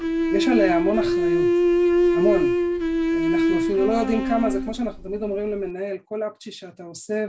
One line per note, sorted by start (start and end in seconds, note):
0.00 0.92 E4
0.92 2.80 F4
2.80 3.73 E4
3.75 4.69 C4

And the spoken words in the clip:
יש עליה המון אחריות, המון, אנחנו אפילו לא יודעים כמה זה, כמו שאנחנו תמיד אומרים למנהל, כל אפצ'י שאתה עושה